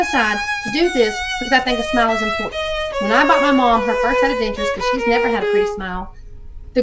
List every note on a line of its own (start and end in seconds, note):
0.00 0.82 G#5
0.82 1.65 F#5
1.66 2.07 D#5
2.07 2.49 E5
2.52 2.92 D#5
2.92 3.73 C#5
3.73 4.55 B4
4.56 4.76 C#5
4.79 4.98 B4
4.98 5.39 A#4
5.39 5.81 G#4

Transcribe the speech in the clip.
aside to do this because I think a smile is important. When I bought my mom her first set of dentures, because she's never had a pretty smile, the